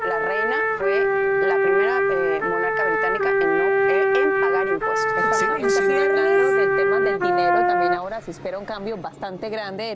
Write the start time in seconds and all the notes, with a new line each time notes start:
0.00 A4
0.81 G4
2.40 A4
3.20 G4
4.81 A4
5.62 G4
7.20 F4